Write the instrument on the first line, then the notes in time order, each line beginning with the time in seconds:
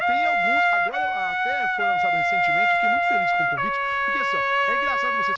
trumpet
0.00 F5
0.92 F#5
1.79 F5
3.57 C#5